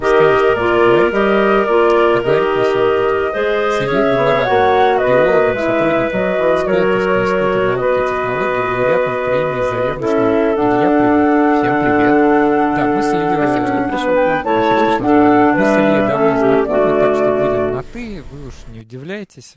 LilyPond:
<<
  \new Staff \with { instrumentName = "flute" } { \time 4/4 \tempo 4 = 108 dis''4 d''4 dis''4 d''4 | dis''2. e''4 | fis''4 dis''4 e''4 dis''4 | cis''2 dis''2~ |
dis''2 e''4 fis''4~ | fis''1~ | fis''4. g''8 a''4 fis''4 | e''2 d''2 | }
  \new Staff \with { instrumentName = "clarinet" } { \time 4/4 ais'1~ | ais'2 c''4 cis''4~ | cis''4 b'2. | ais'2 b'2~ |
b'2 a'2~ | a'1~ | a'4 b'4 cis''4 a'4 | b'4 a'8 g'8 fis'2 | }
  \new Staff \with { instrumentName = "clarinet" } { \time 4/4 g'4 f'4 g'4 f'4 | g'2 gis'2 | fis'2 e'4 fis'4~ | fis'1~ |
fis'2 e'4 d'4~ | d'1~ | d'2 e'4 d'4~ | d'4 cis'4 a2 | }
  \new Staff \with { instrumentName = "bassoon" } { \time 4/4 dis4 ais4 g4 ais4 | dis2 gis4 cis'8 b8 | ais4 b8 ais8 gis4 fis8 e8 | fis2 b2~ |
b2 cis'4 d'4~ | d'4 d2. | d'8 cis'8 b4 a4 d'4 | g4 a4 d2 | }
>>